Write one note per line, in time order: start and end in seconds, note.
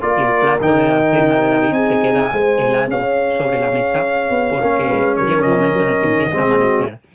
0.00 0.59 A#3
0.00 0.57 F4
0.00 1.74 A#4
0.00 0.58 D5
0.60 1.17 D#3
0.60 2.31 D#4
0.60 1.73 G5
1.17 1.70 D#4
1.70 2.27 C4
1.70 2.31 G#4
1.70 2.87 G#5
2.31 2.87 G#3
2.31 4.59 G#4
2.31 2.89 C5
2.87 4.29 C#4
2.87 4.86 C#5
2.87 5.16 F5
4.29 4.58 B3
4.59 4.88 A#3
4.59 6.31 C#4
4.86 5.19 G#3
4.86 5.15 B4
5.16 5.45 F#3
5.16 6.31 A#4
5.16 5.41 C#5
5.41 5.73 F3
5.41 6.84 D#5
5.73 6.01 F#3
6.01 6.29 D#3
6.31 6.88 G#3
6.31 6.88 C4
6.31 6.59 G#4
6.59 6.88 F#4